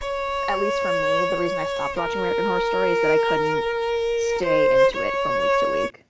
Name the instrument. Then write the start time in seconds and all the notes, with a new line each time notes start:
violin
0.00 C#5
1.96 A#4
4.43 C5
4.93 C#5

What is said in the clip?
at least for me, the reason I stopped watching American Horror Story is that I couldn't stay into it from week to week.